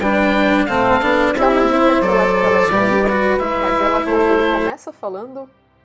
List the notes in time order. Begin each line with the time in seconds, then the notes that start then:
0.00 G3 D4 B4 G5
0.65 A3 C4 A4 F5
1.02 B3 D4
1.33 C4 E4 G4 E5
1.69 C5
2.01 F#3 A4 D5
2.70 G3 G4 B4
3.09 F#4
3.39 G#3 E4 E5
4.05 A3 A4 C5